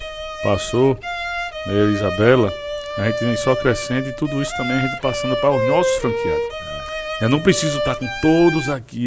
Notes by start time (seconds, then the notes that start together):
0.00 D#5
1.02 F5
1.51 D#5
2.47 D5
4.24 D#5
4.49 F5
5.02 D5
5.50 C5
6.00 A#4
6.50 D#5
7.49 D5
8.01 G5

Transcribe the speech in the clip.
passou, eu e Isabela, a gente vem só crescendo e tudo isso também a gente passando para os nossos franqueados. É. Eu não preciso estar com todos aqui.